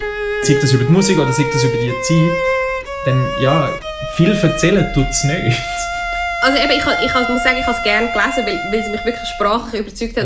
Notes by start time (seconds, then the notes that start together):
0.00 G#4
0.96 A#4
1.88 C5
2.85 C#5
3.81 D#5
4.76 F5